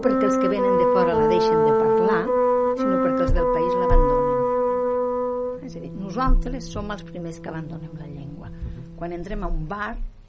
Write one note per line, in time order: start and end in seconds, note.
0.00 0.55 C4
0.55 1.10 B3
1.10 2.21 A3
2.23 2.75 B3
2.75 3.31 C4
3.34 5.57 B3
5.57 9.70 E3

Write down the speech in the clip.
perquè els que venen de fora la deixen de parlar, sinó perquè els del país l'abandonen. És a dir, nosaltres som els primers que abandonem la llengua. Quan entrem a un bar